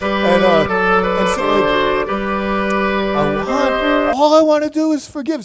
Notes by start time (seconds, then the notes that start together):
0.00 G3 G4 B4 D5
0.68 F#3 A4
1.03 B4
1.36 D3 G4 C5
1.70 F#4
2.05 G3 G4 B4
3.45 C4 C5 D#5
3.79 D4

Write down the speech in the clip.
And uh, and so like, I want all I want to do is forgive.